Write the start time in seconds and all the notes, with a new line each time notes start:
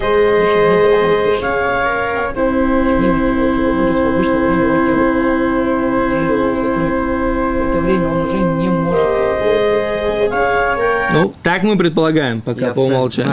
0.00 G#3 G#4 C5 D#5
1.40 C#4 C#5 F5
1.84 A#4
2.30 C4 E4 C5 G5
8.89 A#3 G4 D#5
9.39 G#3 G#4
10.29 C#4 C#5 F5
10.76 A#3 A#4 G5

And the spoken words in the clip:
Оно еще не доходит до шиура пятна. И они его как бы, ну, то есть в обычное время его делают на там, неделю закрытым. В это время он уже не может как бы делать, приносить курбанот. Ну, так мы предполагаем, пока Я по умолчанию.